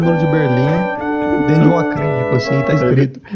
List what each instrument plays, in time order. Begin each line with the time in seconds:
0.00 tuba B3, trombone D4, horn B4, trumpet G5
0.49 tuba C#4
0.97 tuba D4, horn A4, trumpet F#5
1.96 tuba G#3, horn B4, trumpet E5
2.42 tuba A#3, trombone C#4, horn C#5